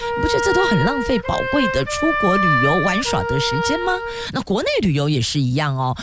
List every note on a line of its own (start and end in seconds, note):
0.00 1.22 A#4
1.23 1.85 C5
1.86 3.04 D5
3.04 4.27 A#4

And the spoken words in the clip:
你不觉得这都很浪费宝贵的出国旅游玩耍的时间吗？那国内旅游也是一样哦。